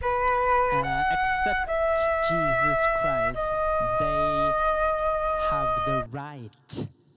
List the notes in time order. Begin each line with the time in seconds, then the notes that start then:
0.01 B4
0.82 F#5
1.67 E5
3.33 D#5